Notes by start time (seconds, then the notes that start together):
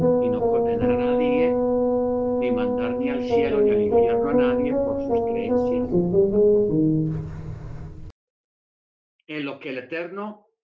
0.00 B3
0.40 A#3
0.81 B3
3.30 A#3
3.49 G#3
3.91 A#3
4.31 B3
4.70 C#4
5.09 A#3
5.48 B3
5.92 F3
6.12 G3
6.31 G#3
6.69 D#3